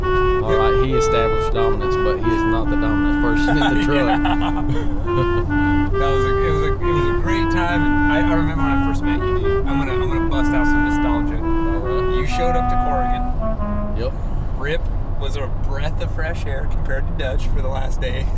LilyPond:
\new Staff \with { instrumentName = "clarinet" } { \time 4/4 \tempo 4 = 137 fis'4 g'4 a'4. g'8 | fis'4 e'4 d'2~ | d'2.~ d'8 f'8~ | f'8 d'4 g'2 f'8~ |
f'8 e'4 d'2 cis'8~ | cis'8 d'8 fis'8 g'8 cis'8 fis'8 e'8 d'8~ | d'2 e'4 fis'4 | b2~ b8 a8 gis4 | }